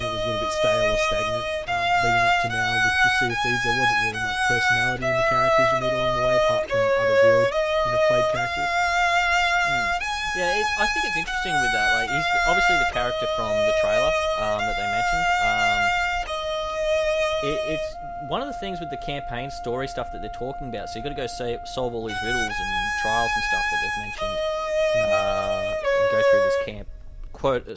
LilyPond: \new Staff \with { instrumentName = "violin" } { \time 4/4 \tempo 4 = 72 dis''2 f''4 fis''4 | gis''4 fis''4 e''4 dis''4 | cis''4 dis''4 f''2 | gis''4. fis''4 f''4 dis''8~ |
dis''4. f''2 dis''8~ | dis''4. f''2~ f''8~ | f''2~ f''8 fis''8 gis''4~ | gis''4 dis''2 cis''4 | }